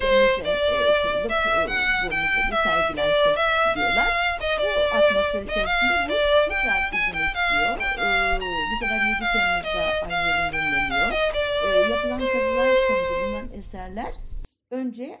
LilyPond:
\new Staff \with { instrumentName = "violin" } { \time 4/4 \tempo 4 = 143 c''4 d''2 e''4 | fis''4 g''4 e''4 d''4 | e''4 f''4. dis''8 d''4~ | d''4 dis''8 f''4 d''4 g''8~ |
g''8 gis''8 g''8 f''4 g''8 f''4 | ais''4 g''4 f''4 dis''4 | f''4 g''4 f''8 dis''8 d''4~ | d''4 c''2. | }